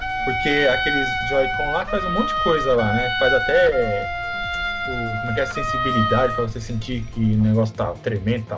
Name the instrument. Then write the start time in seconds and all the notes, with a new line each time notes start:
oboe
0.00 F#5
1.87 D#5
2.77 F#5
3.70 F5
5.54 D#5